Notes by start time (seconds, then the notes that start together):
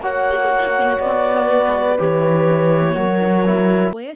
0.00 A#3 F#4 C#5 F#5
1.00 B3 D5
1.47 B4
1.98 E3 G4 C#5
2.94 F#3 F#4 A#4
3.45 E4